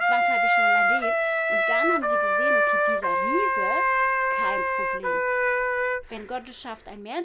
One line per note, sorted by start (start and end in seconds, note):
0.00 1.00 F5
1.00 2.00 E5
2.01 3.01 D5
3.02 5.02 C5
5.02 6.02 B4